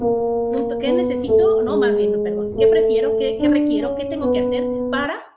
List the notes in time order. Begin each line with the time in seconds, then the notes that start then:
0.00 A#3
0.85 B3
1.27 A3
1.67 G#3
2.55 A3
3.39 D4
3.79 C#4
4.22 B3